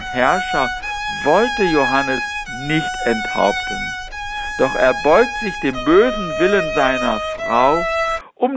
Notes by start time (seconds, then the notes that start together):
0.00 F#5
0.82 G#5
2.45 F#5
4.11 G#5
5.73 D#5
7.37 E5